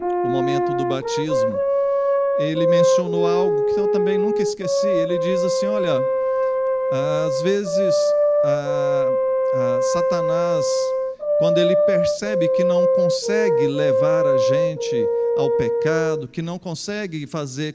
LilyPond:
\new Staff \with { instrumentName = "horn" } { \time 4/4 \tempo 4 = 118 f'2 ais'8 c''8 cis''4~ | cis''4 c''4 gis'2~ | gis'4 cis''4 c''2~ | c''2. d''4~ |
d''4 c''2.~ | c''2 d''2 | c''2 ais'4 c''4~ | c''4 ais'2. | }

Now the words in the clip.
o momento do batismo, ele mencionou algo que eu também nunca esqueci. Ele diz assim: Olha, às vezes a, Satanás, quando ele percebe que não consegue levar a gente ao pecado, que não consegue fazer